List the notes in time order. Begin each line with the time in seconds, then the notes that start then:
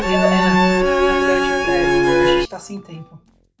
0.00 F#3 F#4 C#5 A5
0.82 C#4 G#5
1.65 C#3 F4
2.06 B4